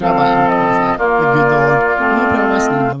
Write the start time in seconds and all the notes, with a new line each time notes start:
0.00 F3 C4 A4 F5
0.48 D#5
0.97 A#3 F4 D5
1.98 A3 C4
2.46 D#5
2.72 F5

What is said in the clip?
tror jeg bare endte på en sånn her the good old Vi må prøve å være snille med